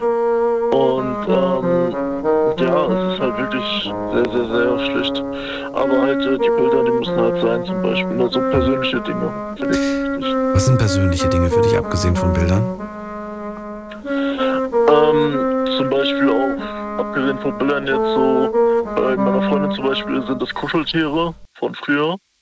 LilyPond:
\new Staff \with { instrumentName = "bassoon" } { \time 4/4 \tempo 4 = 94 ais4. gis8 fis8 f8 cis8 dis8 | f8 fis8 gis4 gis,4 cis4~ | cis4 cis'4 ais4 f4 | fis4 c'4 gis4 cis'4 |
c'4 cis'8 c'8 ais8 gis8 fis4 | gis2 cis'8 c'8 ais4 | c'4 cis'4 gis2 | a4 ais8 gis8 g4 gis4 | }